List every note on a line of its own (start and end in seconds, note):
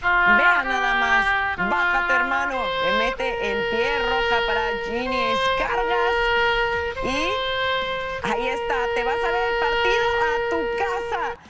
0.02 0.63 F4
0.63 1.57 G4
1.57 2.52 F4
2.52 3.15 C5
3.18 5.05 A#4
5.05 5.68 C5
5.68 6.94 A#4
6.95 8.22 C5
8.22 11.36 A#4